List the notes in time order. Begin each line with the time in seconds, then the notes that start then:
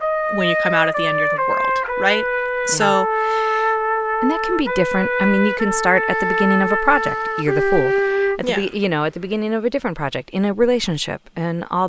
0.00 D#5
0.93 D5
1.38 C5
1.87 B4
2.79 A4
4.65 B4
5.58 A4
7.47 G4